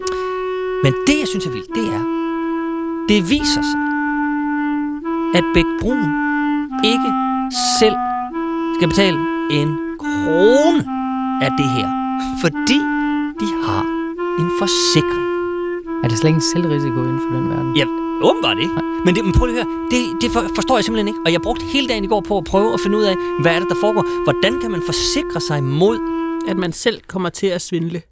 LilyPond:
\new Staff \with { instrumentName = "clarinet" } { \time 4/4 \tempo 4 = 72 fis'2 e'2 | d'2 e'4 d'4 | c'4 b4 e'2 | d'4 c'2 d'4 |
e'4 f'2 e'4~ | e'1~ | e'2. f'4~ | f'2. e'4 | }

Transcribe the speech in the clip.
Men det, jeg synes er vildt, det er, det viser sig, at Bæk Brun ikke selv skal betale en krone af det her, fordi de har en forsikring. Er der slet ingen selvrisiko inden for den verden? Ja, åbenbart ikke. Men, det, men prøv lige at høre, det, det for, forstår jeg simpelthen ikke. Og jeg brugte hele dagen i går på at prøve at finde ud af, hvad er det, der foregår. Hvordan kan man forsikre sig mod, At man selv kommer til at svindle.